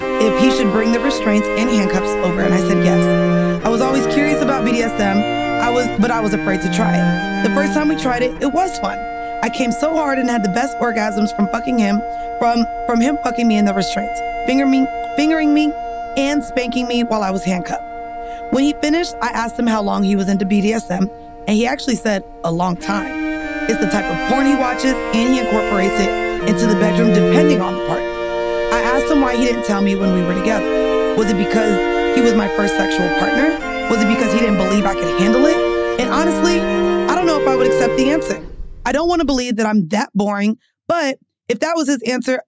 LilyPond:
<<
  \new Staff \with { instrumentName = "violin" } { \time 4/4 \tempo 4 = 50 c''2 d''4 dis''4 | f''4 g''2 f''4~ | f''1~ | f''1~ |
f''2. g''4~ | g''4 f''4 dis''4 d''4~ | d''4 dis''4 f''4 g''4 | f''8 dis''8 d''4 dis''4 c''4 | }
  \new Staff \with { instrumentName = "violin" } { \time 4/4 g'4 gis'2 g'4 | ais'1~ | ais'1~ | ais'1~ |
ais'1 | c''2 ais'8 a'8 ais'4~ | ais'4. a'8 ais'2 | c''4 ais'2. | }
  \new Staff \with { instrumentName = "viola" } { \time 4/4 dis'2 f'4 ais4 | d'4 dis'2 d'4~ | d'1~ | d'1~ |
d'2. dis'4~ | dis'4 f'2.~ | f'4 dis'4 f'4 dis'8 d'8 | c'4 f'4 dis'8 f'8 g'4 | }
  \new Staff \with { instrumentName = "cello" } { \time 4/4 c'8 ais8 gis4 f4 dis4 | ais,4 dis8 f8 g8 dis8 ais4~ | ais1~ | ais1~ |
ais2. dis'8 d'8 | c'8 ais8 a4 f4 ais4~ | ais4 c'4 d'4 dis'4 | a4 ais4 g4 dis4 | }
>>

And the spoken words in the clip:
if he should bring the restraints and handcuffs over, and I said yes. I was always curious about BDSM. I was, but I was afraid to try it. The first time we tried it, it was fun. I came so hard and had the best orgasms from fucking him, from from him fucking me in the restraints, finger me, fingering me, and spanking me while I was handcuffed. When he finished, I asked him how long he was into BDSM, and he actually said a long time. It's the type of porn he watches, and he incorporates it into the bedroom depending on the partner. I asked him why he didn't tell me when we were together. Was it because he was my first sexual partner? Was it because he didn't believe I could handle it? And honestly, I don't know if I would accept the answer. I don't want to believe that I'm that boring, but if that was his answer,